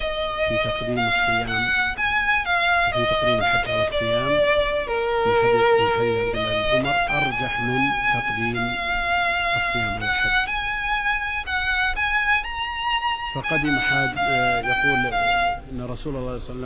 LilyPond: \new Staff \with { instrumentName = "violin" } { \time 4/4 \tempo 4 = 123 dis''2 f''4 fis''4 | gis''4 f''4 dis''4 f''8 dis''8 | d''2 ais'2~ | ais'4 dis''4 f''8 g''8 gis''4~ |
gis''4. f''2~ f''8~ | f''8 fis''4 gis''2 fis''8~ | fis''8 gis''4 ais''2 gis''8 | fis''4 f''4 g''4 f''4 | }